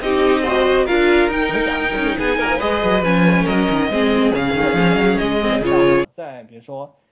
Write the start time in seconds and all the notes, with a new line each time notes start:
0.00 C4 D#4 G4 D#5
0.43 F#4 C5
0.84 D4 F4 A#4 F5
1.28 D#4 G5
1.95 C#4
2.17 B3 G#4 G#5
2.37 A#3 A#4
2.57 G#3 G#4 B4 D#5
2.83 F#3
3.02 F3 C#4 G#5
3.45 F#3 A#4 D#5
3.70 D#3
3.89 G#3 C4 G#4
4.32 C#3 C#4 F5
4.54 D#3
4.74 F3
4.95 F#3
5.18 G#3 D#5
5.40 C4
5.61 C#3 F4 C#5